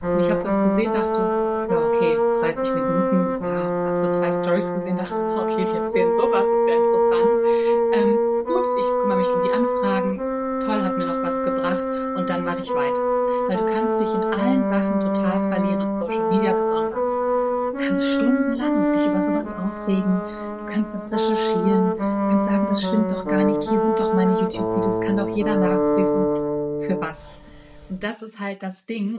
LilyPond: \new Staff \with { instrumentName = "bassoon" } { \time 4/4 \tempo 4 = 71 f8 g8 a4 ais4 c'4 | f2 a4 ais4~ | ais2 b2 | c'2. b4 |
a4 g2 a4 | b4 cis'4 d'4 gis4~ | gis4 a4 g4 fis8 d8 | a4 a,4 d2 | }